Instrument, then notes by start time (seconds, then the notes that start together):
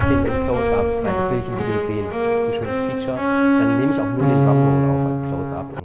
double bass
0.00 C#4
0.27 C4
0.53 A#3
1.05 F#3
1.59 G#3
2.11 A#3
2.64 C4
3.16 C#4
4.20 C#3